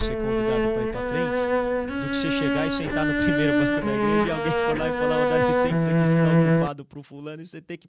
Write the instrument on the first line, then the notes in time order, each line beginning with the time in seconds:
cello
0.00 A3
0.93 B3
1.88 C#4
2.90 D4
3.82 G#3
4.27 A#3
4.78 B3
5.69 E3